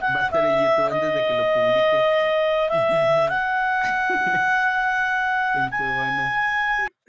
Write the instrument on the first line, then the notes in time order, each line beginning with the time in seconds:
clarinet
0.00 F#5
0.31 E5
0.90 D#5
2.69 E5
3.29 F#5
5.71 G#5